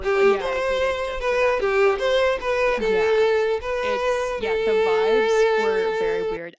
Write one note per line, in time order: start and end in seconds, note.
0.03 0.39 G4
0.39 1.19 C5
1.19 1.59 B4
1.60 1.99 G4
1.99 2.39 C5
2.40 2.80 B4
2.80 3.60 A4
3.61 4.40 B4
4.40 6.37 A4